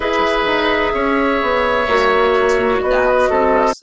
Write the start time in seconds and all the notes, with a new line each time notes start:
0.00 E4 G#4 B4 E5
0.46 D#4
0.94 C#4 C#5
1.41 B3
1.88 A#3 F#4
2.79 B3 B4 D#5
3.29 C4 A4